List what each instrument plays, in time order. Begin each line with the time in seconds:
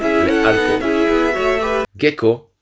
0.00 cello C#4, viola E4, violin G#4 E5
0.27 violin A4 F#5
0.55 cello B3, viola D#4
0.80 cello C#4, viola E4, violin G#4 E5
1.09 cello B3
1.32 viola F#4, violin C#5
1.38 cello A3
1.60 viola G4, violin B4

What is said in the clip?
לאלכוהול. גקו